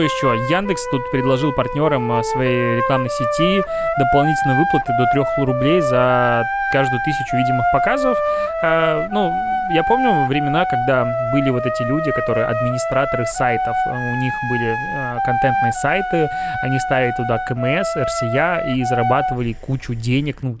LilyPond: \new Staff \with { instrumentName = "flute" } { \time 4/4 \tempo 4 = 99 c''4 b'2 a'4 | c''4 d''4 e''8 f''8 g''4 | f''8 e''8 d''4 g''2 | f''4 d''4 e''4 fis''4 |
g''4 fis''4 e''4 dis''4~ | dis''4 e''4 fis''4 gis''4~ | gis''4 g''4 fis''2~ | fis''4 e''2 fis''4 | }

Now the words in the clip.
еще? Яндекс тут предложил партнерам своей рекламной сети дополнительные выплаты до 3 рублей за каждую тысячу видимых показов. А, ну, я помню времена, когда были вот эти люди, которые администраторы сайтов, у них были а, контентные сайты, они ставили туда КМС, РСЯ и зарабатывали кучу денег, ну,